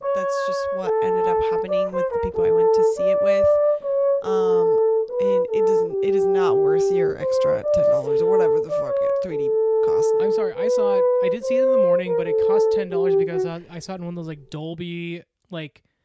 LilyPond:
\new Staff \with { instrumentName = "horn" } { \time 4/4 \tempo 4 = 142 cis''2 a'2 | d''8 c''8 ais'8 a'4. d''4~ | d''4 cis''4 a'2 | b'4 a'4 g'2~ |
g'4 c''4 d''4 a'4~ | a'8 d''8 cis''4 a'2~ | a'4 b'2 c''4~ | c''8 ais'8 a'4. g'4 fis'8 | }